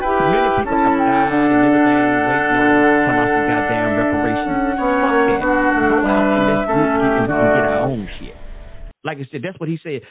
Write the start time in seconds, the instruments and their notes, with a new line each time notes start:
0.00 bassoon E4, clarinet G4, oboe B4, flute G5
0.63 bassoon C#4, clarinet E4, oboe A4, flute A5
0.98 flute G5
1.27 clarinet D4, bassoon D4, flute F#5
2.57 bassoon D3
3.51 bassoon D4
3.82 flute E5
4.11 flute F#5
4.45 bassoon C#4
4.76 bassoon B3, clarinet C#4, oboe C#5
5.09 bassoon A#3
5.39 bassoon B3, clarinet D4, oboe F#4
5.75 bassoon A3
6.02 bassoon G3, oboe B4, flute E5
6.66 bassoon A3, clarinet C#4, oboe A4
6.99 oboe G4
7.26 bassoon D3, clarinet A3, oboe F#4, flute D5